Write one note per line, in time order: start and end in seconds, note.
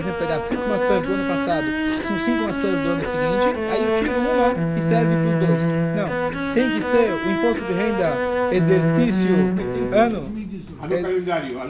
0.00 0.50 A#3
0.54 1.04 B3
1.04 1.49 C#4
1.49 2.00 D#4
2.03 2.50 E4
2.50 3.00 C#4
3.04 3.54 B3
3.54 4.05 A3
4.06 4.55 B3
4.55 6.06 E3
6.08 6.33 B3
6.33 6.57 C#4
6.57 6.81 D#4
6.81 7.05 B3
7.05 7.56 E4
7.58 8.05 A#3
8.05 8.55 B3
8.57 9.07 E3
9.08 9.58 F#3
9.59 10.10 B2